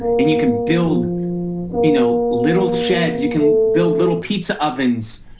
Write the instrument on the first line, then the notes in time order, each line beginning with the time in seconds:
tuba
0.00 A#3
0.86 F3
1.72 A#3
3.37 A3